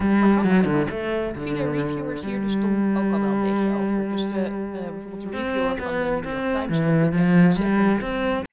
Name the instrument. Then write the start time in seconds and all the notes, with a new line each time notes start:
cello
0.00 G3
0.44 F#3
0.64 D3
0.90 A3
1.35 D3
2.22 G3
5.33 C4
5.79 B3
6.24 C4
6.68 E3
7.12 F3
7.56 G3
8.00 C4